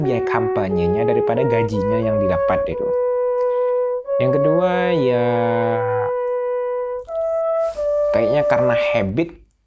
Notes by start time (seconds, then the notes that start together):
0.01 F#4
0.67 G#4
1.34 A#4
1.72 B4
2.01 C#5
2.71 B4
4.04 C#5
4.70 B4
7.07 E5
7.75 D5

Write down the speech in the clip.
biaya kampanyenya daripada gajinya yang didapat itu. Yang kedua ya kayaknya karena habit